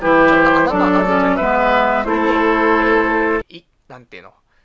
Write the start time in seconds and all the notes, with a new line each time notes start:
0.00 E3 E4 G4 B4
0.34 C5
0.69 F#3 D4 A4 D5
1.05 C#4
1.36 G#3 B3 B4 E5
2.04 A3 E4 A4 C5